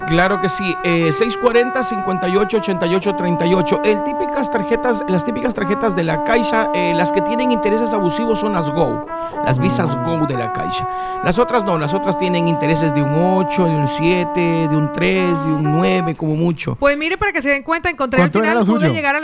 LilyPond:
\new Staff \with { instrumentName = "trombone" } { \time 4/4 \tempo 4 = 119 fis'2 g'4 fis'4~ | fis'4 e'4 d'2~ | d'2. cis'4 | d'1~ |
d'2 e'8 d'8 cis'8 e'8~ | e'8 fis'2 e'4 d'8~ | d'1~ | d'2 cis'4 fis'4 | }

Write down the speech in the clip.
Claro que sí, eh, 640 58 88 38. El típicas tarjetas, las típicas tarjetas de la Caixa, eh, las que tienen intereses abusivos son las Go, las visas Mm. Go de la Caixa. Las otras no, las otras tienen intereses de un 8, de un 7, de un 3, de un 9 como mucho. Pues mire, para que se den cuenta, encontré al ¿Cuánto era final, pude llegar al